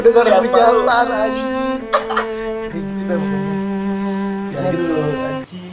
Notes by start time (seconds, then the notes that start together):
0.00 B3
0.92 C4
1.80 A3
2.71 G3
4.52 C4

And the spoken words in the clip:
dengar hujatan anjing ya gitu dah pokoknya ya Aduh, gitu anjing.